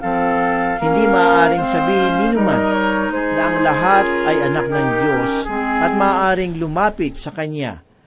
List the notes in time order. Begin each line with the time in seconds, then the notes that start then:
0.00 F3 C4 A4 F5
0.79 A#3 C#4 A#4
1.56 G#3 C4 C5
1.95 C#4
2.33 G3 D#4 A#4 D#5
2.72 C#5
3.09 G#3 G#4 C5
3.89 C#3 F4 A#4
4.66 D#3 D#4 G4
5.07 C#4
5.44 G#3 C4 G#4